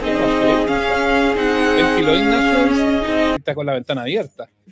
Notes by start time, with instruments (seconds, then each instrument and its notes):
0.00 cello C4, viola D#4, violin G#4 D#5
0.66 viola C#4, cello C#4, violin F5
1.34 cello C4, viola D#4, violin F#5
2.02 cello C#4, viola C#4, violin F5
2.76 violin D#5
3.01 viola D#4
3.07 cello C4